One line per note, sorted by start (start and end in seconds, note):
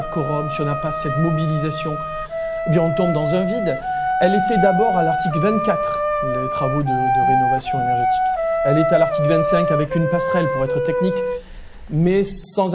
0.00 2.28 D#5
2.29 3.80 E5
3.80 5.30 F#5
5.30 6.81 D5
6.84 7.60 G5
7.64 8.36 F#5
8.36 9.10 E5
9.10 9.86 D5
9.89 10.65 C5
10.65 11.41 B4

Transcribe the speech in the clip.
de quorum, si on n'a pas cette mobilisation, eh bien on tombe dans un vide. Elle était d'abord à l'article 24 les travaux de, rénovation énergétique. Elle est à l'article 25 avec une passerelle pour être technique, mais sans